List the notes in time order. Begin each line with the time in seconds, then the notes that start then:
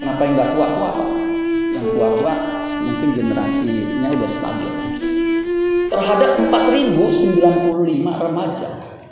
0.00 D4
0.94 E4
1.81 A3
2.27 D4
3.19 C#4
3.66 D4
5.00 E4
5.44 F4
5.91 G4
6.36 E4
6.82 F4